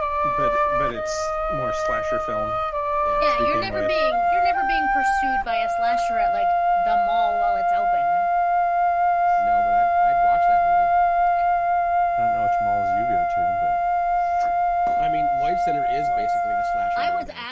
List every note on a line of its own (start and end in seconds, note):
0.00 0.91 D5
0.93 2.72 D#5
2.72 3.63 D5
3.69 4.11 D#5
4.11 4.53 F5
4.53 5.44 G5
5.45 17.27 F5